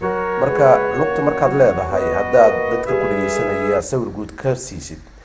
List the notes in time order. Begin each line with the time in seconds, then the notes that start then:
0.00 F#3 F#4 A#4 C#5
0.46 G#3 B4
0.94 A#3 C#5
1.45 F#3
1.90 B3 B4 D#5
2.38 A#3
2.85 G3 G#4 E5
3.33 G#3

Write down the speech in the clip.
marka lugta markaad leedahay haddaad dadka ku dhegaysanaya sawir guud ka siisid